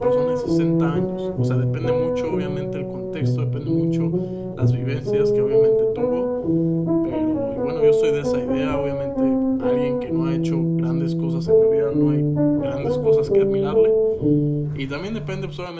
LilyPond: \new Staff \with { instrumentName = "tuba" } { \time 4/4 \tempo 4 = 131 b4 e4 fis4 b,4 | b4 fis2 b,4 | e4 fis4 b,4 gis4 | a4 b4 e4 e'8 dis'8 |
cis'8 b8 a4 b8 c'8 cis'4 | c'4 b4 e2~ | e4 a4 d4 d'8 cis'8 | b8 a8 g4 a4 d4 | }